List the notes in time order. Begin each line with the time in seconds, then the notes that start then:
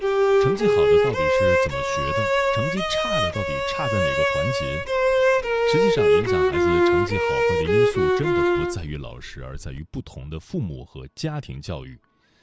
0.00 G4
0.59 G#4
1.13 C5
1.70 C#5
2.77 D#5
3.33 C#5
4.86 C5
5.42 A#4
5.96 G#4
6.26 F#4
6.53 F4
7.09 A#4
7.66 G#4
7.94 F#4
8.22 F4